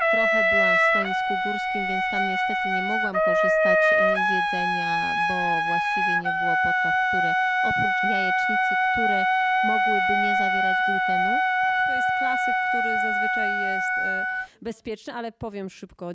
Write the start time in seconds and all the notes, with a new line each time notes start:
0.00 E5
1.04 F#5
3.13 D#5
4.15 G#5
6.24 F#5